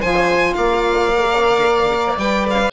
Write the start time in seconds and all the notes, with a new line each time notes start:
0.00 F3 F4 C5 G#5
0.53 A#3 D5 F5
1.11 A#4
2.17 G3 B4 G5
2.50 F5